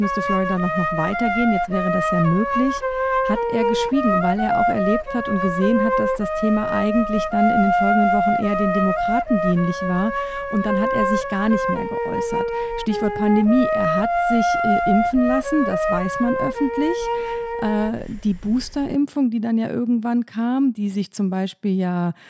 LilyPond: \new Staff \with { instrumentName = "flute" } { \time 4/4 \tempo 4 = 107 cis''4 dis''4 f''4 dis''4 | cis''4 c''4 ais'4 dis''8 f''16 fis''16 | f''8 dis''8 cis''4 c''4 dis''4~ | dis''4 f''2 dis''4 |
f''8 dis''8 cis''2 c''4 | cis''8 c''8 ais'2 gis'4 | dis''4 f''2 dis''8 cis''8 | dis''8 cis''8 c''8 ais'2~ ais'8 | }